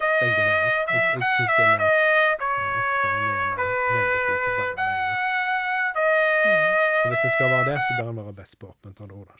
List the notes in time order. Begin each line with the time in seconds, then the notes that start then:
0.00 D#5
0.86 E5
1.20 F#5
1.47 E5
1.78 D#5
2.39 C#5
3.57 B4
4.77 F#5
5.94 D#5
7.10 E5
7.75 F#5